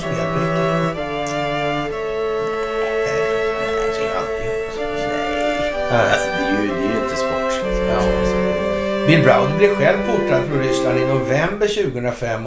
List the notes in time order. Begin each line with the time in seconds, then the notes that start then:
0.00 E3 G4 C#5 E5
0.93 D3 A4 D5 F5
1.89 A3 C#5 E5
4.76 D4 D5 F5
5.72 B3 G4 G5
6.66 C4 C5 E5
7.61 F#3 A4 D5
8.56 G3 G4
9.50 B4
10.03 F4
10.49 C3 E4 G4 C5